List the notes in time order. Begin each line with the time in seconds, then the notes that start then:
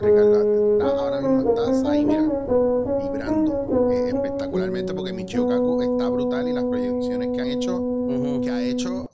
0.00 G#3
0.82 C#4
1.22 C4
1.45 A#3
1.65 C4
1.84 D4
2.08 D#4
2.26 C#4
2.48 B3
2.85 C#4
3.26 D#4
3.47 C#4
3.71 B3
4.11 C#4
4.51 F#3
5.33 B3